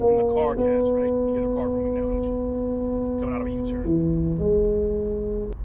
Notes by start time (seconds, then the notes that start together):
0.00 A#3
0.57 B3
3.84 E3
4.38 G#3